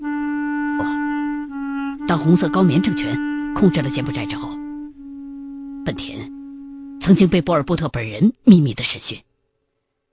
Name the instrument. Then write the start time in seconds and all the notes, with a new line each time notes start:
clarinet
0.00 D4
1.47 C#4
1.97 D4
4.90 C#4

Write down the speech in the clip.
不，当红色高棉政权控制了柬埔寨之后，本田曾经被波尔布特本人秘密的审讯。